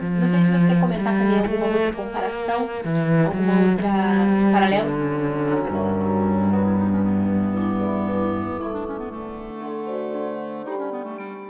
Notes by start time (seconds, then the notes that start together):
0.00 F3
0.97 G3
1.46 A3
1.93 A#3
2.84 E3
3.32 F#3
3.81 G3
4.70 D3
5.70 G2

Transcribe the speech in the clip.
não sei se você quer comentar também alguma outra comparação, alguma outra paralelo.